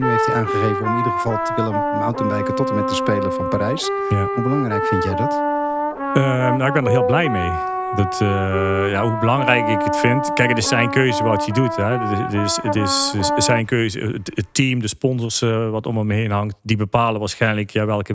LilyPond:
\new Staff \with { instrumentName = "trombone" } { \time 4/4 \tempo 4 = 141 a'4 g'4 f'4 e'4 | d'4 c'2.~ | c'4 g'2 a'4 | d'2 cis'4 d'8 cis'8 |
b4 fis'2. | g'4 e'4 d'2~ | d'4 cis'4 d'4 e'4 | fis'4 e'8. d'16 cis'4 d'4 | }